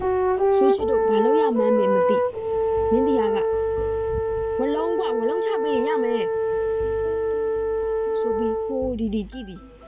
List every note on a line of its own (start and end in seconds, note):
0.00 0.38 F#4
0.38 0.77 G4
0.79 1.54 A4
1.54 2.32 B4
2.33 8.95 A4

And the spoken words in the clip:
ဆိုးချစ်တို့ဘာလို့ရမှန်းပင်မသိမင်းတီဟာကဝလုံးกว่าဝလုံးချပေးရင်ရမယ်ဆိုပြီးဟိုးဒီဒီကြည့်သည်